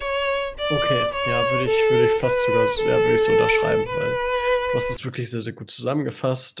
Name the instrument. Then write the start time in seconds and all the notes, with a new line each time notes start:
violin
0.00 C#5
0.58 D5
1.12 C#5
1.65 A4
2.21 B4
2.76 A4
3.85 B4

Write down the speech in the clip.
Okay, ja, würde ich, würde ich fast sogar, ja, würde ich so unterschreiben, weil du hast es wirklich sehr, sehr gut zusammengefasst.